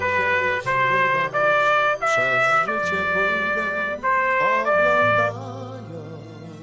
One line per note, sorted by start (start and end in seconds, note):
0.00 0.65 B4
0.65 1.32 C5
1.32 1.99 D5
2.01 2.66 E5
2.66 3.99 D5
4.02 4.65 C5
4.65 5.31 D5